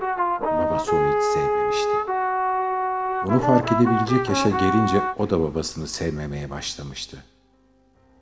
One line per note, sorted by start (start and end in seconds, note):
0.00 0.17 F#4
0.17 0.39 F4
0.44 0.86 D#4
0.86 2.07 G#4
2.07 3.28 F#4
3.28 3.40 E4
3.41 3.63 D4
3.63 3.85 E4
3.85 4.07 F#4
4.07 4.28 G4
4.28 4.50 C#4
4.50 5.17 F#4